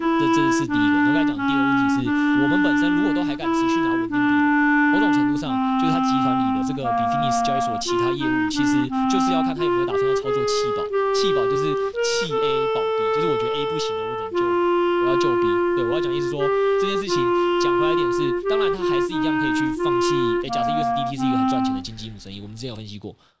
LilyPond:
\new Staff \with { instrumentName = "clarinet" } { \time 4/4 \tempo 4 = 88 e'4 d'4 cis'4 d'4~ | d'4 e'4 d'2 | c'2 ais4. f'8 | dis'8 d'8 c'4 f'8 g'8 gis'4 |
g'4. ais'8 a'2~ | a'4 f'2. | g'4 f'2 g'8 f'8 | dis'4 f'4 ais4 c'4 | }